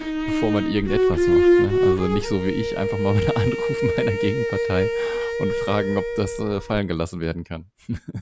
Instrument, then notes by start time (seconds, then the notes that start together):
viola
0.00 D#4
0.85 F#4
1.15 F4
1.68 F#4
1.98 G#4
2.23 A#4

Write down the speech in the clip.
bevor man irgendetwas macht. Ne? Also nicht so wie ich einfach mal anrufen meiner Gegenpartei und fragen, ob das äh, fallen gelassen werden kann.